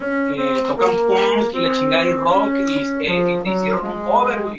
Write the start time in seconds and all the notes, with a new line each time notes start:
0.00 C#4
0.36 C4
0.76 A#3
1.53 C4
2.28 C#4
3.07 F3
3.44 F#3
3.81 G#3